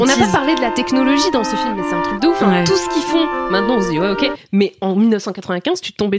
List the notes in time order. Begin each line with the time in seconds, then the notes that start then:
0.00 F4 C5 A5
0.45 D#4
0.90 D4 D5 A#5
1.30 C4 D#4 D#5 A5
1.74 D4 F4 D5 A#5
2.18 E4 G4 C5 G5
2.62 F4 A5
2.83 E4
3.06 D4 D5
3.31 C4
3.50 A#3 A#5
3.93 D#4 G4 A#4
4.16 D4